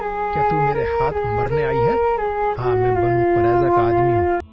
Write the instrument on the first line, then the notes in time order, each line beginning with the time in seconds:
flute
0.00 G#4
0.74 A#4
1.10 G#4
1.50 A#4
2.17 G#4
2.59 F#4
2.95 F4